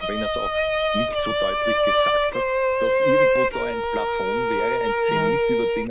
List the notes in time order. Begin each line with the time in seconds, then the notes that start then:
0.00 D#5
1.13 D5
2.33 C5
3.51 A#4